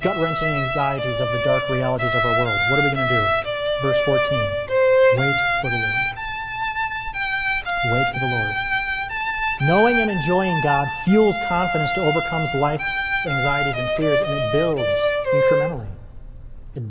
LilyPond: \new Staff \with { instrumentName = "violin" } { \time 4/4 \tempo 4 = 122 e''2 d''2 | e''4 f''4 e''4 d''4~ | d''4. c''4 f''4 g''8~ | g''8 a''2 g''4 f''8~ |
f''8 g''2 a''4 g''8~ | g''8 a''2 f''4.~ | f''2 g''4 f''4 | dis''8 d''8 dis''4 d''4 c''4 | }